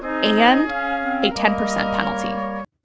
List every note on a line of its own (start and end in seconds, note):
0.00 0.64 C4
0.00 0.67 D#4
0.00 1.30 G#4
0.00 0.67 D#5
0.64 1.30 C#4
0.64 1.00 C#4
0.64 1.33 F5
1.00 1.33 C4
1.30 2.65 G3
1.30 2.64 A#3
1.30 2.61 A#4
1.30 2.00 D#5
2.01 2.65 C#5